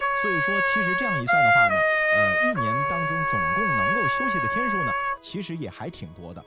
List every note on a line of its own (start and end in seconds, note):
0.00 1.24 C#5
1.27 1.69 F5
1.69 2.54 D#5
2.55 5.18 C#5